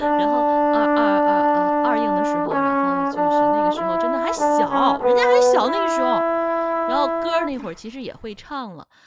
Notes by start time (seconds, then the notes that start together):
0.00 D4
2.52 C#4
3.14 D4
3.75 E4
4.38 D4
4.68 C#4
5.01 B3
5.64 E4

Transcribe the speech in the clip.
然后二二二二二映的时候，然后就是那个时候真的还小，人家还小那个时候，然后歌那会儿其实也会唱了，